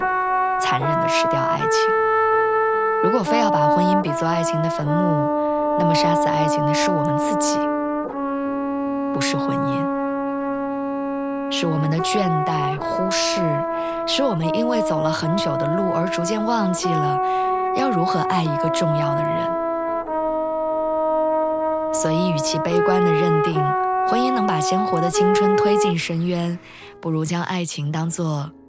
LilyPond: \new Staff \with { instrumentName = "trombone" } { \time 4/4 \tempo 4 = 74 fis'4 e'4 a'2 | d'4 e'4 d'2~ | d'2 cis'2~ | cis'2~ cis'8. fis'4 e'16~ |
e'4.~ e'16 dis'4 e'4~ e'16~ | e'8. fis'2 e'4~ e'16~ | e'8. dis'2.~ dis'16 | gis'4 fis'2 gis'4 | }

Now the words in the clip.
残忍的吃掉爱情。如果非要把婚姻比作爱情的坟墓，那么杀死爱情的是我们自己，不是婚姻。是我们的倦怠、忽视，使我们因为走了很久的路而逐渐忘记了要如何爱一个重要的人。所以，与其悲观的认定婚姻能把鲜活的青春推进深渊，不如将爱情当做